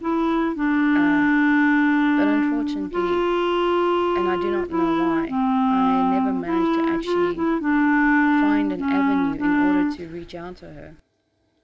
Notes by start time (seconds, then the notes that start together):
0.00 E4
0.55 D4
2.91 F4
4.68 E4
5.27 C4
6.44 E4
7.03 F4
7.34 E4
7.60 D4
8.76 C#4
9.36 D4